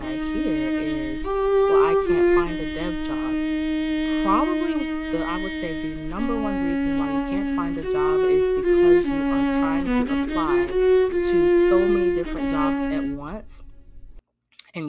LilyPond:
\new Staff \with { instrumentName = "viola" } { \time 4/4 \tempo 4 = 146 dis'2. g'4~ | g'4 f'4 dis'2~ | dis'1~ | dis'2. cis'4~ |
cis'2. fis'4~ | fis'4 f'4 cis'2 | b8 cis'8 dis'8 f'8 fis'4 f'4~ | f'4.~ f'16 dis'16 cis'2 | }